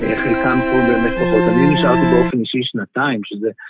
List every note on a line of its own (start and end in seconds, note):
0.00 1.16 C4
0.00 1.15 E4
0.00 2.31 C5
0.00 1.16 G5
1.16 2.31 F3
1.16 1.75 F4
1.16 2.31 A5
1.75 2.31 E4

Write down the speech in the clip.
חלקם פה באמת פחות. אני נשארתי באופן אישי שנתיים, שזה,